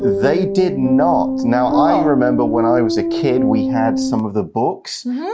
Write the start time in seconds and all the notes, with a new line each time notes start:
0.00 G3
0.82 C4
1.69 D4
2.52 E4
3.35 C4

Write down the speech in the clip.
They did not. Now, I Oh. remember when I was a kid, we had some of the books, Mm-hmm.